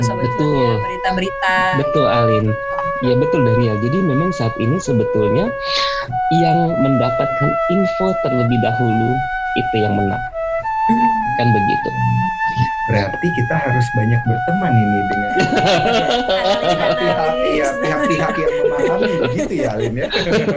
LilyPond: \new Staff \with { instrumentName = "flute" } { \time 4/4 \tempo 4 = 99 b'2 cis''4 d''4 | cis''4 b'4 cis''2 | b'4 cis''4 fis''4 e''4~ | e''2 fis''2~ |
fis''4 e''8 a''4 gis''4 a''8~ | a''4. gis''2 fis''8~ | fis''2. dis''4~ | dis''4 cis''4. b'4. | }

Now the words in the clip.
cuan betul. ya, berita-berita. Betul Alin. Ya betul Daniel. Jadi memang saat ini sebetulnya yang mendapatkan info terlebih dahulu itu yang menang. Kan begitu. Berarti kita harus banyak berteman ini dengan pihak-pihak yang memahami begitu ya Alin ya. Oh,